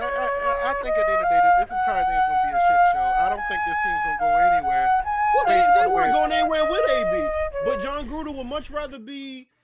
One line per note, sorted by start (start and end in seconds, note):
0.00 0.83 C#5
0.85 1.23 D#5
1.23 1.64 F5
1.69 2.52 F#5
2.52 2.92 F5
2.92 3.34 F#5
3.37 4.18 G#5
4.18 4.60 F5
4.61 5.02 F#5
5.04 5.45 G#5
5.45 5.86 F5
5.86 6.28 F#5
6.28 6.48 F5
6.48 7.51 D#5
7.51 7.92 C#5